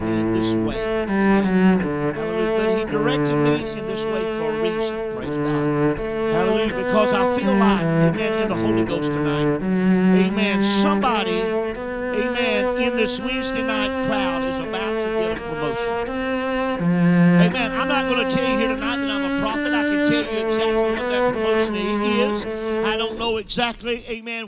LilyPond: \new Staff \with { instrumentName = "cello" } { \time 4/4 \tempo 4 = 83 a,4 a8 g8 fis8 d8 a4 | d4 a2~ a16 d8.~ | d16 a4 b4 g8 e8 a8 a,16~ | a,16 d4 fis4 g4 a8.~ |
a16 b2 c'4.~ c'16~ | c'16 a4 ais4 c'4 f8.~ | f16 c'4.~ c'16 cis'4 d'4 | a4 b8 a8 gis4 a4 | }